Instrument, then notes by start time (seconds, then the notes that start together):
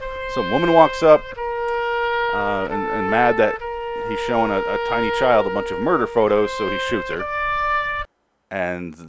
oboe
0.00 C5
1.36 A#4
2.69 A4
3.60 A#4
6.26 C5
7.18 D5